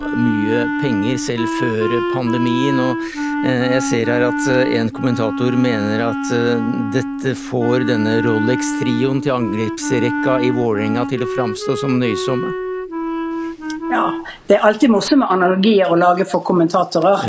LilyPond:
\new Staff \with { instrumentName = "clarinet" } { \time 4/4 \tempo 4 = 135 d'2. e'4 | f'4 e'2 d'4 | cis'4 d'2 cis'4~ | cis'1~ |
cis'4 d'2.~ | d'4 e'4 d'2 | cis'4 fis'4 gis'4 fis'4~ | fis'4 e'4. dis'8 e'4 | }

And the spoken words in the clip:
mye penger, selv før pandemien. Og eh, jeg ser her at eh, en kommentator mener at dette får denne Rolex-trioen til angrepsrekka i Vålerenga til å framstå som nøysomme. Ja, Det er alltid morsomt med analogier å lage for kommentatorer.